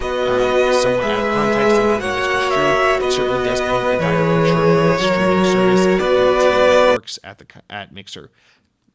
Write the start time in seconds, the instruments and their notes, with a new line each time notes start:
0.00 cello B3, viola F#4, violin B4 D#5
1.01 cello G#3, viola G#4, violin E5
1.97 cello A#3, viola F#4, violin C#5 F#5
2.50 violin E5
3.00 cello B3, violin B4 D#5
3.99 cello E3, viola G#4, violin C#5
4.97 cello F#3, viola F#4, violin A#4
5.98 cello B3, violin B4 D5